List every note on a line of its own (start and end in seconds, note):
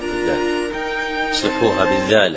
0.00 0.71 D4
0.00 0.69 F4
0.00 1.40 A#4
0.00 0.71 A#5
0.69 2.10 D#4
0.69 1.40 D#4
0.69 1.42 G5
1.40 2.10 C4
1.40 2.10 C5
1.40 2.10 A5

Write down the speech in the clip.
بالذال اصلحوها بالذال.